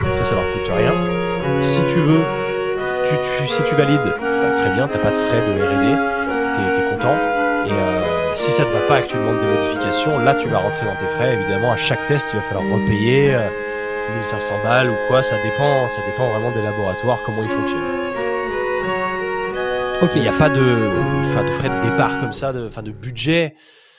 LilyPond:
<<
  \new Staff \with { instrumentName = "clarinet" } { \time 4/4 \tempo 4 = 86 cis''1 | dis''4 f''4 fis''4 dis''4 | f''4 fis''4 f''4 dis''4 | d''4 dis''4 f''4 g''4~ |
g''2 ais''4 gis''4~ | gis''1~ | gis''2 ais''2 | gis''2. fis''4 | }
  \new Staff \with { instrumentName = "violin" } { \time 4/4 ais'4 gis'8 ais'8 b'4 ais'4 | b'2 ais'4 gis'4~ | gis'4 ais'4 b'4 ais'8 b'8 | ais'8 gis'8 g'4 c''8 ais'4.~ |
ais'2. c''4~ | c''1~ | c''4 cis''4. b'8 cis''8 ais'8 | dis''4 cis''4. b'8 ais'4 | }
  \new Staff \with { instrumentName = "clarinet" } { \time 4/4 fis'4 gis'4 fis'8 f'8 fis'4~ | fis'4 gis'4 cis'4 dis'4 | cis'2 dis'8 d'8 dis'8 gis'8 | f'4 dis'4. d'8 dis'4~ |
dis'1~ | dis'1~ | dis'4 f'4 fis'2~ | fis'2 f'4 cis'4 | }
  \new Staff \with { instrumentName = "double bass" } { \time 4/4 fis4 f4 cis4 fis4 | b4 ais8 gis8 ais4 c'4 | cis'4 ais4 gis4 fis8 gis8 | ais8 b8 c'8 ais8 gis8 ais8 dis4~ |
dis4 dis'4 g4 gis4~ | gis1~ | gis4 cis'8 c'8 ais8 gis8 fis4 | b4 cis'4 cis4 fis4 | }
>>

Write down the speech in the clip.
Ça, ça leur coûte rien. Si tu veux, tu, tu, si tu valides, bah, très bien, t'as pas de frais de R&D, t'es es content. Et euh, si ça te va pas et que tu demandes des modifications, là tu vas rentrer dans tes frais. Évidemment, à chaque test, il va falloir repayer euh, 1500 balles ou quoi. Ça dépend, ça dépend vraiment des laboratoires comment ils fonctionnent. ok. Il n'y a pas de, enfin, de frais de départ comme ça, de, enfin, de budget.